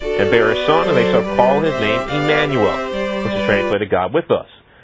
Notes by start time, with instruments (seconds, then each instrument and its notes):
0.00 cello D4, viola F#4, violin A4 D5
0.23 cello C#4
0.41 cello B3, violin B4
0.63 viola G4
0.80 cello F#3, viola A4, violin C5
1.24 cello G3, viola G4, violin B4
1.63 cello C4, violin C5
1.70 violin E5
2.07 cello B3, violin D5 F5
2.48 cello C4, violin C5 E5
2.92 cello G3, violin D5
3.33 violin B4
3.53 viola F4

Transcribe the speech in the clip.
and bear a son, and they shall call his name Emmanuel, which is translated God with us.